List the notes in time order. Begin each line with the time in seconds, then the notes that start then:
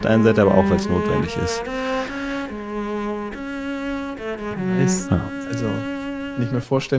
0.00 G#3
0.43 G3
0.83 G#3
1.24 A#3
1.65 C4
2.08 C#4
2.49 G#3
3.33 C#4
4.18 A3
4.38 G#3
4.57 F#3
4.98 C#4